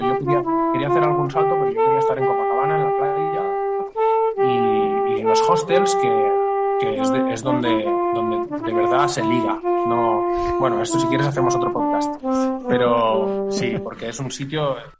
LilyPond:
\new Staff \with { instrumentName = "saxophone" } { \time 4/4 \tempo 4 = 138 g'8 f'8 e'4 f'4 g'4 | a'4 g'2.~ | g'4 a'4 g'2 | a'4 g'2. |
c'4 d'8 e'8 f'4. d'16 e'16 | f'4 e'4 f'2~ | f'4 e'4 f'4 d'4 | c'4 b4 g2 | }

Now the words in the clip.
Yo quería, quería hacer algún salto, pero yo quería estar en Copacabana, en la playa y, en los hostels, que, es, es, donde, donde de verdad se liga. No, bueno, esto si quieres hacemos otro podcast. Pero sí, porque es un sitio,